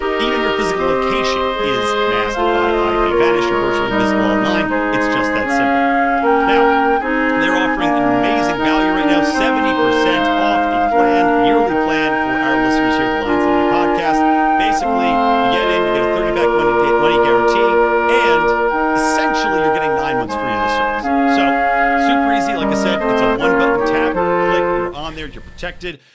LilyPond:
<<
  \new Staff \with { instrumentName = "flute" } { \time 4/4 \tempo 4 = 77 dis''2. f''8 dis''8 | cis''4 dis''4 c''4 f''4 | g''4 gis''2 g''4~ | g''4 f''2 g''4~ |
g''4 gis''4 g''4 f''4 | dis''4 d''2. | g''2 gis''4 f''4~ | f''4 dis''4 cis''4 c''4 | }
  \new Staff \with { instrumentName = "oboe" } { \time 4/4 ais'4 c''2. | ais'2 gis'2 | ais'4 gis'4 ais'2 | c''2 ais'2~ |
ais'2. c''4~ | c''4 ais'2.~ | ais'2 c''4 gis'4~ | gis'4 ais'8 c''8 f'8 g'8 a'4 | }
  \new Staff \with { instrumentName = "clarinet" } { \time 4/4 g'2 gis'4 f'4~ | f'4 dis'2 cis'4~ | cis'4 dis'4 ais4 dis'4~ | dis'2 d'4 dis'4~ |
dis'4 f'4 dis'4 c'4 | f'1 | dis'2. cis'4~ | cis'4. c'8 cis'8 dis'8 f'4 | }
  \new Staff \with { instrumentName = "bassoon" } { \time 4/4 dis'4 c'4 gis4 a4 | ais8 gis8 g4 gis4 cis'4 | ais4 c'4 d'4 dis'8 d'8 | c'8 ais8 gis4 ais4 dis4 |
dis'4 d'4 dis'4 a4~ | a4 ais2. | dis'4 dis4 gis4 cis'4~ | cis'4 g8 a8 ais4 f4 | }
>>